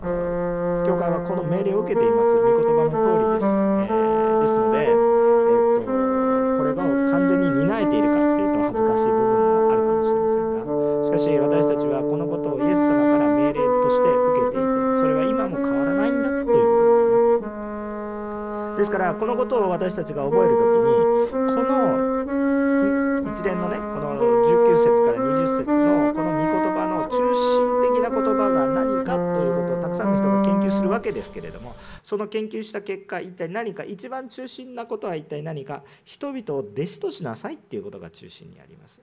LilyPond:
\new Staff \with { instrumentName = "bassoon" } { \time 4/4 \tempo 4 = 62 f2 ais4 a8 g8 | a4 ais4 c'4 cis'4 | d'4 a2 d4~ | d4 d'4 b4 c'4 |
cis'4 ais4 gis2~ | gis4 ais4 c'4 cis'4 | gis4 ais4 c'8 d'8 dis'4 | b4 c'4 f4 g4 | }